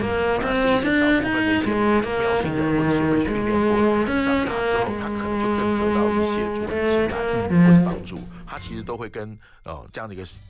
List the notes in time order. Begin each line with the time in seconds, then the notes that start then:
0.00 A#3
0.42 C4
0.82 D4
1.23 D#4
1.64 G#3
2.03 A#3
2.44 D#3
3.28 G#3
4.07 C#4
4.47 A#3
4.86 G#3
6.69 A3
7.10 A#3
7.49 F3